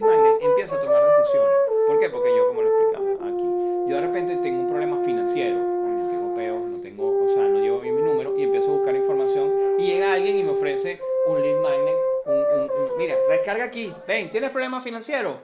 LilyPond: \new Staff \with { instrumentName = "horn" } { \time 4/4 \tempo 4 = 142 a'4 b'8 cis''8 d''4 cis''4 | a'4 b'4 a'4 g'8 f'8~ | f'1~ | f'1~ |
f'8 g'2 a'4 g'8~ | g'1~ | g'2 c''2~ | c''4 d''4 c''8 b'8 c''4 | }